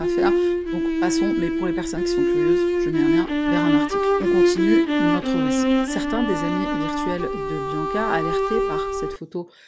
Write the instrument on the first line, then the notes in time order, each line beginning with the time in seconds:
viola
0.01 F4
0.66 E4
1.96 F4
2.93 E4
3.28 D4
3.90 G4
4.23 F4
4.56 E4
4.87 D4
5.23 C4
5.87 D4
7.18 G4